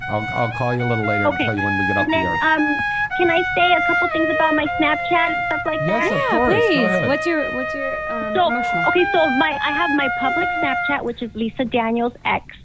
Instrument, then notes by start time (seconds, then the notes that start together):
trumpet
0.00 F#5
0.51 G#5
0.79 F#5
1.03 F5
1.30 F#5
1.56 G#5
2.08 A#5
2.57 G#5
3.10 F#5
3.59 F5
4.10 D#5
4.65 F5
5.64 D#5
8.48 F5
8.97 G5
9.50 G#5
9.99 F5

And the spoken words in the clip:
I'll, I'll call you a little later Okay. and tell you when we get off and the air. um, can I say a couple things about my Snapchat and stuff like Yes, that? of Yeah, course. Please. What's your What's your um, So, promotional? okay, so my I have my public Snapchat, which is Lisa Daniels X,